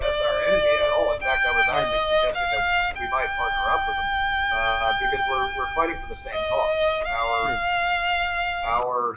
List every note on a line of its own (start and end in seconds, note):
0.01 1.19 D5
1.20 1.73 G5
1.73 2.32 D#5
2.34 2.93 F5
2.95 6.32 G5
6.32 7.04 D#5
7.04 8.81 F5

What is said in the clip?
as our enemy at all. In fact, I was actually suggesting that we might partner up with him uh, because we're we're fighting for the same cause. Our True. our